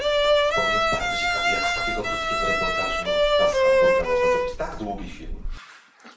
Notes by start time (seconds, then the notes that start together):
0.00 D5
0.51 E5
0.99 F5
2.04 E5
3.05 D5
3.52 C5
4.03 B4